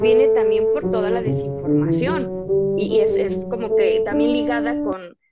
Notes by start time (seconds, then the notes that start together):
0.00 A3
0.82 F#3
1.26 C#3
1.64 D3
1.84 E3
2.06 F#3
2.47 G3
2.90 A3
3.09 G3
3.27 F#3
3.68 A3
4.11 D4